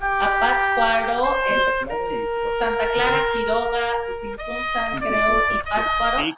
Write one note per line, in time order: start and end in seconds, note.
0.00 1.22 G4
1.22 1.85 C5
1.89 4.38 A#4
4.38 5.00 D#5
5.00 5.62 D5
5.65 6.24 D#5